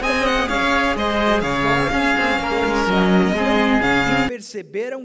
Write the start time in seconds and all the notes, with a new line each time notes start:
0.00 C4 G#4 D#5 G#5
0.25 F#5
0.48 C#4 C#5 F5
0.95 G#3 C5 D#5
1.40 C#3 C#5 F5
1.91 C#4 G#4
2.17 C4
2.38 A#3 A#4
2.64 G#3
2.87 F#3 D#5
3.32 G#3 C4 G#4
3.81 C#3 C#4 F5
4.06 C4